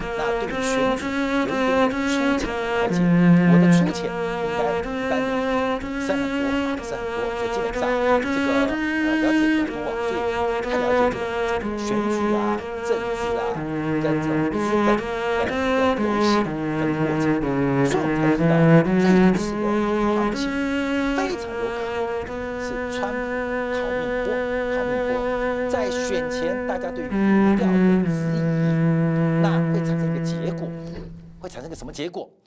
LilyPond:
\new Staff \with { instrumentName = "cello" } { \time 4/4 \tempo 4 = 62 ais8 c'8 cis'8 c'8 cis'8 ais8 f4 | ais4 c'4 cis'4 ais4 | b8 cis'8 dis'4 ais4 b8 ais8 | gis4 ais4 dis4 gis8 ais8 |
c'8 gis8 dis4 cis8 dis8 e8 fis8 | gis4 cis'4 ais4 b4~ | b1 | g8 fis8 e2. | }